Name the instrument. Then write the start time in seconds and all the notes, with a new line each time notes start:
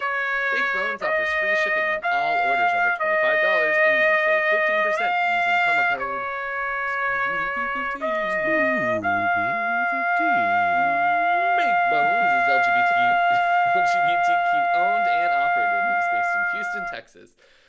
trumpet
0.00 C#5
1.00 D#5
2.02 F5
2.99 D#5
4.96 F5
5.99 C#5
8.00 D#5
9.02 F5